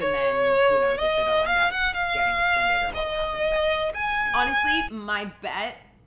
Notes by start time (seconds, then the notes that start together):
0.00 C#5
0.97 D#5
1.46 F5
1.71 F#5
1.93 F5
2.94 D#5
3.94 G#5